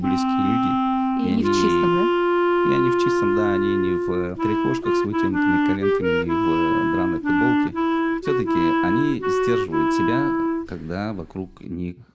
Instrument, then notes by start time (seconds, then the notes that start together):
clarinet
0.00 C4
1.40 F4
4.36 E4
4.81 F4
5.10 E4
5.30 D4
5.79 G4
6.00 A#4
6.26 E4
7.21 D4
7.72 E4
8.22 F#4
8.43 E4
9.19 F#4
9.68 E4